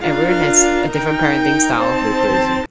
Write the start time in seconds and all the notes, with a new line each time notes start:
0.00 D4 F4 A#4 F5
0.86 D#4
0.92 G5
1.75 C4 C5 A5